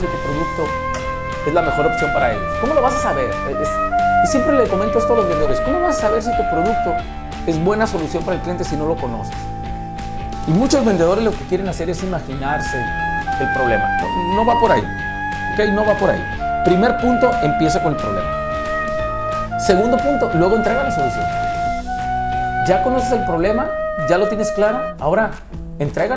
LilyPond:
\new Staff \with { instrumentName = "flute" } { \time 4/4 \tempo 4 = 77 c''2 f''4 d''4~ | d''8 dis''8 f''8 dis''8 d''4 dis''4 | f''4 g''2.~ | g''1 |
gis''4 g''4 ais''4 gis''4~ | gis''4 f''2 dis''4~ | dis''4 f''2. | fis''2 dis''2 | }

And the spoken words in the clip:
si tu producto es la mejor opción para ellos? ¿Cómo lo vas a saber? Y siempre le comento esto a los vendedores, ¿cómo vas a saber si tu producto es buena solución para el cliente si no lo conoces? Y muchos vendedores lo que quieren hacer es imaginarse el problema. No, va por ahí. ¿Ok? No va por ahí. Primer punto, empieza con el problema. Segundo punto, luego entrega la solución. Ya conoces el problema, ya lo tienes claro, ahora entrega